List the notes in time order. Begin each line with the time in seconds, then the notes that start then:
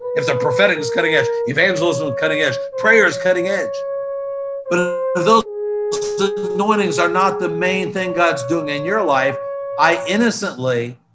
0.00 B4
0.73 A#4
1.57 C#5
2.72 C5
3.09 C#5
4.65 C5
5.43 G#4
7.96 C#5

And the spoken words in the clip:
If the prophetic is cutting edge, evangelism is cutting edge, prayer is cutting edge. But if those anointings are not the main thing God's doing in your life, I innocently